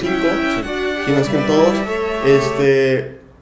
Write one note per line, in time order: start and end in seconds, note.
0.00 0.64 C#4
0.00 0.62 E4
0.00 0.65 E5
0.00 0.61 G5
0.61 1.25 D4
0.61 0.95 F#4
0.61 1.86 D5
0.61 1.23 F#5
0.96 1.09 G4
1.09 1.24 A4
1.25 1.87 G3
1.25 1.56 B4
1.25 2.66 E5
1.56 1.84 E4
1.84 2.64 A3
1.84 2.15 A4
1.84 2.64 C#5
2.20 2.66 G4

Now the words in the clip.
5. Sí. Si no es que en todos. Este,